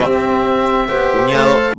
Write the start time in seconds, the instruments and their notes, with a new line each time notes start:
0.00 cello C4, double bass C4, saxophone G4, oboe E5
0.87 double bass B3, cello G4, saxophone C5
1.29 double bass A3, cello A4, oboe F5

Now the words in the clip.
me tocó, cuñado.